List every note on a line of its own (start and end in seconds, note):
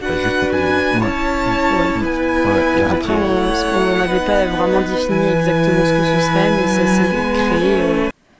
0.00 1.02 D4
0.00 1.01 F#4
0.00 1.00 B4
0.00 0.51 F#5
0.52 1.01 G#5
1.00 2.04 C#4
1.00 4.06 E4
1.00 2.01 C#5
1.00 2.03 A5
2.01 3.03 B3
2.01 3.03 B4
2.01 3.05 G#5
3.03 4.04 A3
3.03 4.06 C#5
3.03 5.09 F#5
4.06 5.07 B3
4.06 5.07 D#4
4.06 8.11 B4
5.08 6.59 E3
5.08 7.10 E4
5.08 8.11 G#5
6.59 7.10 F#3
7.10 7.61 G#3
7.10 7.61 B3
7.61 8.11 A3
7.61 8.11 C#4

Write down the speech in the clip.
Pas juste composer des morceaux. Ouais. Ouais. Ouais, vous Après, étiez- on n'avait pas vraiment défini exactement ce que ce serait, mais ça s'est créé euh,